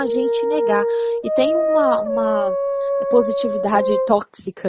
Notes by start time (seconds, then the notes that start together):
0.00 A#4
1.23 D#5
2.05 C#5
3.71 C5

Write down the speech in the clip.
a gente negar. E tem uma, uma positividade tóxica